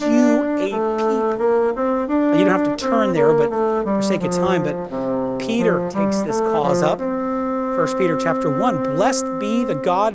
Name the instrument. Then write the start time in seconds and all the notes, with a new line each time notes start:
bassoon
0.00 D4
0.71 A3
1.38 A#3
1.75 C4
2.07 D4
2.81 C4
3.15 A#3
3.49 A3
3.84 G3
4.19 F3
4.89 C3
5.58 F3
5.93 G3
6.27 A3
6.62 F3
6.97 C4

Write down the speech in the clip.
you a people. Now, you don't have to turn there, but for sake of time, but Peter takes this cause up. 1 Peter chapter 1 Blessed be the God